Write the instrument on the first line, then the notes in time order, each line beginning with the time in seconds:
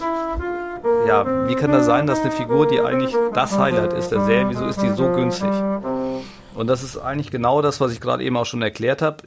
bassoon
0.00 E4
0.38 F4
0.82 A#3
1.23 C4
1.65 D4
2.07 D#4
2.47 A#3
2.90 C4
3.11 A#3
3.30 G#3
3.49 G3
3.68 F3
4.13 G3
4.53 G#3
4.76 G3
4.96 F3
5.39 G3
5.82 C3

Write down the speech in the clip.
Ja, wie kann das sein, dass eine Figur, die eigentlich das Highlight ist der Serie, wieso ist die so günstig? Und das ist eigentlich genau das, was ich gerade eben auch schon erklärt habe.